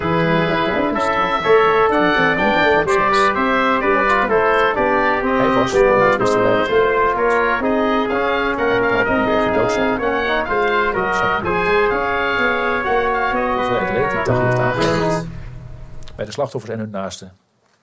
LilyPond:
<<
  \new Staff \with { instrumentName = "oboe" } { \time 4/4 \tempo 4 = 126 b'2 e''2 | fis''4 g''4 d''4 e''4 | d''4 c''4 d''4 dis''4 | d''4 c''2 cis''4 |
dis''4 f''4 fis''8 f''8 dis''4 | f''4 fis''4 f''4 dis''4 | gis''4 f''2 fis''8 f''8 | dis''4 cis''4 b'2 | }
  \new Staff \with { instrumentName = "trumpet" } { \time 4/4 gis'2 a'4 cis''4 | d''2 c''8 b'8 c''4 | b'4 a'4 g'2~ | g'8 f'8 dis'4 c''4 ais'4 |
gis'2 ais'4. gis'8~ | gis'4 cis''4 c''4 ais'4 | c''4 cis''2.~ | cis''8 b'4 ais'8 fis'4 gis'4 | }
  \new Staff \with { instrumentName = "trombone" } { \time 4/4 e'2. a'4~ | a'4 d'4 g'2~ | g'8 f'8 e'4 d'4 c'4 | b4 c'4 f'2 |
dis'4 cis'2 dis'4~ | dis'4 cis'8 dis'8 f'4 fis'4 | gis'2. fis'4~ | fis'4.~ fis'16 e'16 dis'4 e'8 dis'8 | }
  \new Staff \with { instrumentName = "tuba" } { \time 4/4 e4 e'8 d'8 cis'4 a4 | d'8 c'8 b8 a8 g4 c'4 | g4 a4 b4 c'4 | g4 gis4 a4 ais4 |
c'4 cis'4 ais4 c'4 | cis'8 c'8 ais4 gis4 fis4 | f8 gis8 cis'4 b4 ais4 | b4 fis4 b,4 e4 | }
>>